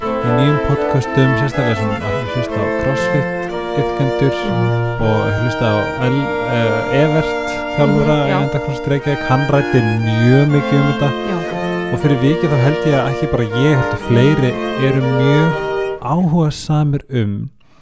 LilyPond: <<
  \new Staff \with { instrumentName = "violin" } { \time 4/4 \tempo 4 = 120 a'2. e''8. f''16 | e''8 d''8 c''2 d''4~ | d''2 g''2 | f''1~ |
f''2 g''4 gis''4 | g''4 f''4 dis''2 | d''2. ais'4 | dis''2 d''4 dis''4 | }
  \new Staff \with { instrumentName = "oboe" } { \time 4/4 e'2 a'4 gis'8 a'8 | b'4 a'2 ais'4~ | ais'1~ | ais'1~ |
ais'1~ | ais'4 c''2 a'4 | ais'2. f'4 | ais'4 c''4 ais'2 | }
  \new Staff \with { instrumentName = "horn" } { \time 4/4 c'8 d'8 e'8 d'8 e'4 d'8 c'8 | b8 e'4. f'2~ | f'2 dis'2 | d'1~ |
d'2 dis'4 f'4 | dis'4 c'4 f'2~ | f'2. d'4 | dis'8 g'8 f'8 g'8 gis'4 g'4 | }
  \new Staff \with { instrumentName = "double bass" } { \time 4/4 a8 b8 c'8 b8 c'8 a8 b8 a8 | gis4 a4 f4 ais4~ | ais4 ais,4 dis2 | ais1~ |
ais2 dis'4 d'4 | dis'4 a2 f4 | ais2.~ ais8 gis8 | g4 a4 ais4 dis4 | }
>>